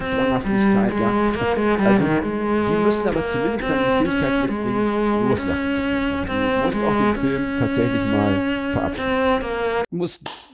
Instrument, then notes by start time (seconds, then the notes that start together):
cello
0.00 C4
0.44 G3
0.89 G#3
1.34 A#3
1.56 G#3
1.78 G3
2.00 D#3
2.22 G#3
3.14 A#3
3.61 C4
4.05 C#4
4.49 G#3
5.37 C#4
6.27 C4
6.73 G#3
7.15 C#4
8.97 C4
9.41 A#3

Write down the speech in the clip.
Zwanghaftigkeit, ja. Also, die müssen aber zumindest dann die Fähigkeit mitbringen, loslassen zu können. Also, du musst auch den Film tatsächlich mal verabschieden. Du musst,